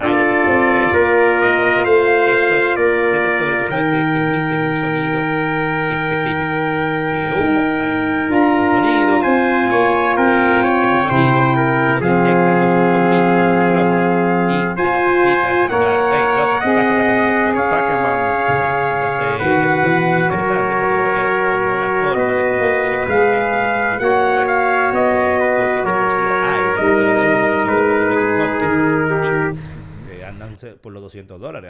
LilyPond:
<<
  \new Staff \with { instrumentName = "trumpet" } { \time 4/4 \tempo 4 = 65 d''4. dis''8 f''4 d''4 | g''1~ | g''4 ais''4 gis''4 g''4~ | g''4 f''2. |
gis''4 fis''2 f''4~ | f''4 fis''4 cis''2 | dis''4 f''4 fis''8 f''8 dis''4 | cis''4 dis''4 b'4 ais'4 | }
  \new Staff \with { instrumentName = "trumpet" } { \time 4/4 a'4 ais'4 c''4 ais'4~ | ais'1~ | ais'2 c''8 cis''8 ais'8 cis''8 | c''8 ais'8 gis'2. |
c''4 cis''4 dis''4 cis''4~ | cis''4 b'4 ais'2 | b'2 cis''4. b'8 | ais'2~ ais'8 gis'4 g'8 | }
  \new Staff \with { instrumentName = "saxophone" } { \time 4/4 f'1 | dis'1~ | dis'4 f'2. | e'4 c'2. |
f'4 ais'4 gis'2~ | gis'4 fis'2.~ | fis'4 gis'4 fis'2~ | fis'4 dis'2. | }
  \new Staff \with { instrumentName = "tuba" } { \time 4/4 d'8 c'8 ais4 a4 ais4 | dis1 | dis'4 d'4 c'8 ais8 c'4 | c4 f2. |
f'4 ais4 c'4 cis'4 | cis4 dis8 e8 fis2 | b8 ais8 gis4 ais4 b4 | fis4 g4 gis4 dis4 | }
>>